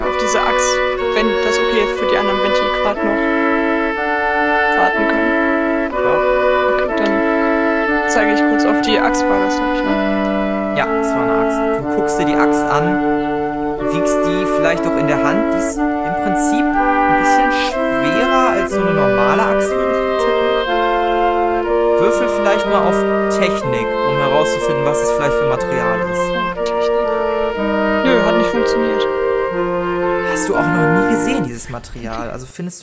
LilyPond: <<
  \new Staff \with { instrumentName = "flute" } { \time 4/4 \tempo 4 = 61 d''4 cis''4 d''4 e''4 | fis''4 e''4 d''4 e''4 | fis''2 e''2 | fis''2 d''4 e''4 |
fis''4 g''4 e''4 d''4 | dis''4 f''4 d''4 dis''4 | c''4 d''4 c''4 d''4 | dis''8 d''8 c''2 ais'4 | }
  \new Staff \with { instrumentName = "oboe" } { \time 4/4 b'4 cis''4 b'4 a'4~ | a'2 b'4 a'4~ | a'4 b'2 a'4~ | a'1~ |
a'4 g'4 c''4 b'4 | c''2 ais'2 | c''4. ais'8 a'8 c''8 ais'4~ | ais'2~ ais'8 a'8 f'4 | }
  \new Staff \with { instrumentName = "clarinet" } { \time 4/4 fis'2. e'4 | d'4 e'4 fis'4 e'4 | d'2. cis'4 | d'2 fis'4 e'4 |
d'2 e'8 f'8 g'4~ | g'4 f'2 g'4 | f'1 | dis'8 f'8 g'4 f'8. dis'16 d'4 | }
  \new Staff \with { instrumentName = "bassoon" } { \time 4/4 b4 ais4 b4 cis'4 | d'4 cis'4 b4 cis'4 | d'4 b4 g4 a4 | d2 d'4 cis'4 |
d'4 b4 c'4 g4 | c'8 ais8 a4 ais8 gis8 g4 | a4 ais4 f4 ais8 a8 | g8 f8 dis4 f4 ais,4 | }
>>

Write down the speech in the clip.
auf diese Axt. Wenn das okay ist für die anderen, wenn die gerade noch warten können. Klar. Okay, dann zeige ich kurz auf die Axt war das, glaube ich, ne? Ja, es war eine Axt. Du guckst dir die Axt an, wiegst die vielleicht auch in der Hand. Die ist im Prinzip ein bisschen schwerer als so eine normale Axt, würdest du tippen. Würfel vielleicht mal auf Technik, um herauszufinden, was es vielleicht für Material ist. Oh, Technik. Nö, hat nicht funktioniert. Hast du auch noch nie gesehen, dieses Material. Also findest